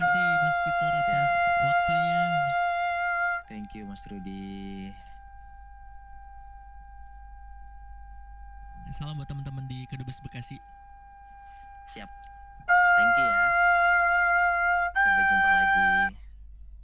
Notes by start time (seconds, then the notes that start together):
0.00 F5
3.42 G5
12.68 F5
14.94 G5